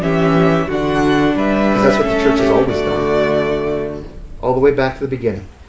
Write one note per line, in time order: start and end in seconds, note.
0.00 0.67 E3
0.00 0.67 C#4
0.00 0.67 G4
0.00 0.68 E5
0.67 1.35 D3
0.67 2.01 D4
0.67 1.34 F#4
0.67 1.37 F#5
1.35 2.01 G3
1.35 2.03 B4
1.35 2.67 E5
2.01 2.68 A3
2.01 2.67 C#4
2.01 2.37 A4
2.37 2.69 G4
2.67 4.03 D3
2.67 4.02 A3
2.67 4.02 F#4
2.67 4.00 D5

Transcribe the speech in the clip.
Yeah. Because that's what the church has always done, all the way back to the beginning.